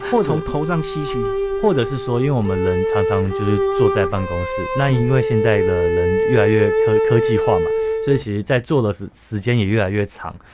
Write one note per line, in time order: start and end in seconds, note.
0.00 2.44 G4
2.44 3.26 A4
3.28 4.11 G4
4.13 4.92 C5
4.92 8.21 A4